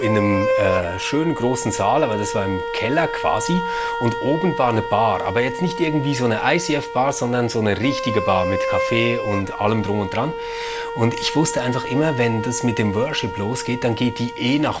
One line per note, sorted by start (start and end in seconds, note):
0.00 0.82 C5
0.84 7.82 A#4
7.82 9.43 C5
9.43 14.78 A#4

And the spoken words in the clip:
in einem äh, schönen großen Saal, aber das war im Keller quasi. Und oben war eine Bar, aber jetzt nicht irgendwie so eine ICF-Bar, sondern so eine richtige Bar mit Kaffee und allem drum und dran. Und ich wusste einfach immer, wenn das mit dem Worship losgeht, dann geht die eh nach